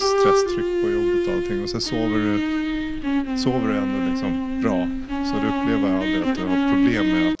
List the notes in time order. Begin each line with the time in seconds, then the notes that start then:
0.00 G4
0.45 F4
1.85 D#4
3.03 C#4
3.25 C4
5.08 C#4
6.01 D#4
6.22 C4
6.37 D#4
6.46 C#4
6.92 D#4